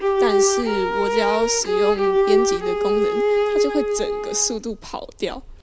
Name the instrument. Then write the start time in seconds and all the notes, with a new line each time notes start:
violin
0.00 G4
0.65 A#4
1.65 G#4
1.98 G4
2.60 G#4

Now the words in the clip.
但是我只要使用编辑的功能，它就会整个速度跑掉，